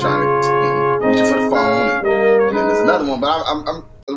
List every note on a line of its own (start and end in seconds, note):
0.00 1.01 C#3
0.00 1.01 F4
0.00 2.02 G#4
0.00 1.00 C#5
1.00 1.52 C4
1.00 1.51 D#4
1.00 1.50 D#5
1.52 2.01 C#4
1.52 2.03 C#4
1.52 2.04 F5
2.01 2.49 G3
2.01 2.52 A#3
2.01 2.52 A#4
2.01 2.39 D#5
2.39 2.51 C#5
2.49 3.00 G#3
2.49 3.03 D#4
2.49 3.02 G#4
2.49 3.02 B4